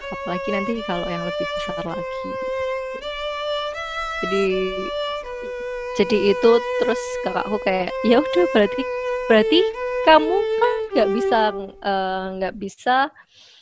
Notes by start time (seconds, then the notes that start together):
0.00 C#5
0.74 D5
1.89 C5
3.01 D5
3.74 E5
4.49 D5
5.23 B4
7.86 C5
8.62 B4
9.38 A4
9.74 B4
10.15 A4
10.89 G4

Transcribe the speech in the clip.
Apalagi nanti kalau yang lebih besar lagi gitu. jadi jadi itu terus kakakku kayak ya udah berarti berarti kamu kan nggak bisa eh, nggak uh, bisa